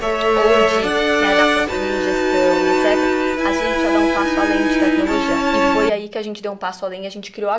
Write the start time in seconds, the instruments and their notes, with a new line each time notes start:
0.00 cello A3, viola A4, violin C#5 E5
0.82 cello D4, violin D5 F#5
1.67 cello D#4, viola F#4, violin B4 A5
3.37 viola E4, cello E4, violin G#5
4.22 cello D#4
5.05 cello C#4, violin C#5 A5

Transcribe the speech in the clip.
ou de né, adaptações em gestão e etc., às vezes a gente precisa dar um passo além de tecnologia. E foi aí que a gente deu um passo além e a gente criou a